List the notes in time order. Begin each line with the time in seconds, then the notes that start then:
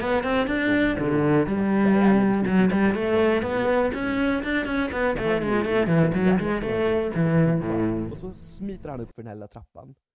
0.00 B3
0.23 C4
0.47 D4
0.99 D3
1.46 G3
2.45 F#3
2.71 G3
2.94 A3
3.42 B3
3.94 C#4
4.43 D4
4.65 C#4
4.91 B3
5.18 A3
5.41 G#3
5.64 A3
5.87 E3
6.14 F#3
6.39 G#3
6.61 A3
7.14 E3
7.60 A2